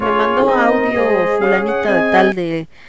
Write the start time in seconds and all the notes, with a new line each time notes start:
0.00 C#4 F4 G#4 C#5
0.46 C4 D#4 D#5
0.68 A#4
0.94 G#3 G#4 C5
1.40 C#4 C#5 F5
1.67 F#5
1.86 C4 D#5 G#5